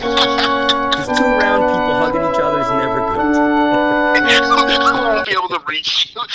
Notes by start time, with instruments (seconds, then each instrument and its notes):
0.00 tuba A#3, trombone C#4, saxophone C#5, oboe F#5
1.05 tuba B3, trombone D4, saxophone B4, oboe G5
1.60 oboe F#5
2.09 tuba C#4, trombone E4, oboe E5
2.65 saxophone A4
3.15 trombone D4, tuba D4, oboe F#5
3.69 saxophone B4
4.20 tuba A#3, trombone C#4, saxophone C#5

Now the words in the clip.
Because two round people hugging each other is never good, dude. Never good. Who won't be able to reach you?